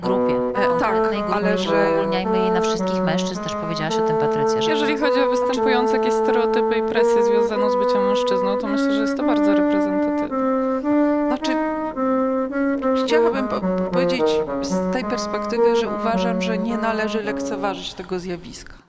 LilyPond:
\new Staff \with { instrumentName = "bassoon" } { \time 4/4 \tempo 4 = 108 b,4 b8 a8 gis8 fis8 e4 | a4 fis4 gis4 a4~ | a4 b4 a2~ | a8 ais4 b2 cis'8~ |
cis'8 d'2 c'4 d'8~ | d'8 dis'4 c'4 cis'8 c'8 ais8 | gis8 fis8 f8 dis8 cis8 fis8 gis4 | ais8 gis8 fis4 gis4 cis4 | }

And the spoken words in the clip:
grupie, E, konkretnej tak, grupie, ale nie że- uogólniajmy jej na wszystkich mężczyzn, też powiedziałaś o tym Patrycja. Że Jeżeli chodzi o występujące jakieś stereotypy i presję związaną z byciem mężczyzną, to myślę, że jest to bardzo reprezentatywne. Znaczy, chciałabym po- po- powiedzieć z tej perspektywy, że uważam, że nie należy lekceważyć tego zjawiska,